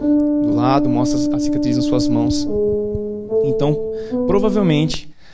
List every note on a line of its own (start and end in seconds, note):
0.00 2.46 D4
2.46 3.28 G#3
3.28 4.10 A3
4.10 4.92 B3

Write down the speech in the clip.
Do lado, mostra as cicatrizes nas suas mãos. Então, provavelmente,